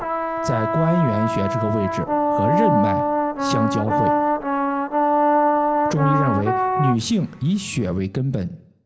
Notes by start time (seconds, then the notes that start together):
0.00 E4
2.06 D4
3.35 C#4
3.88 D4
4.41 C#4
4.90 D4
5.94 C#4
6.45 F#4